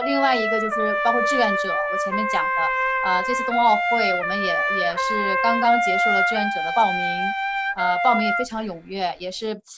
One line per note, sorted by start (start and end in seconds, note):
0.00 0.70 E5
0.70 2.11 D5
2.11 3.50 C5
3.50 4.21 F5
4.21 4.92 D5
4.96 5.64 C5
5.64 6.34 F5
6.34 7.75 G5
7.77 8.48 F5